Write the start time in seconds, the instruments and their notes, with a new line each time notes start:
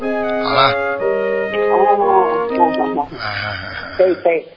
0.00 tuba C4, trombone G#4, horn D#5, trumpet G#5
0.23 trumpet F#5
0.47 tuba C#4, horn C#5, trumpet F5
0.99 tuba G3, trombone A#4, trumpet D#5
1.51 tuba G#3, trombone G#4, horn C5
1.99 tuba A#3, trombone F4, horn A#4, trumpet C#5
2.48 tuba C4, trombone D#4, trumpet D#5
2.75 horn G#4